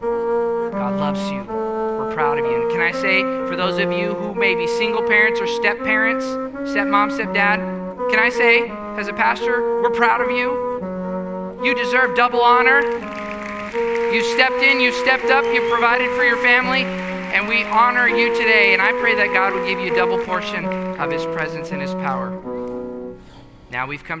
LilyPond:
\new Staff \with { instrumentName = "bassoon" } { \time 4/4 \tempo 4 = 83 ais4 g4 a4 ais4 | c'4 f4 ais2 | c'4 cis'4 fis4 b8 ais8 | gis4 ais4 b4 fis4 |
b4 ais4 gis4 ais4 | b4 ais4 b4 fis4 | gis4 ais4 b4. ais8 | gis8 fis8 e4 fis4 b,4 | }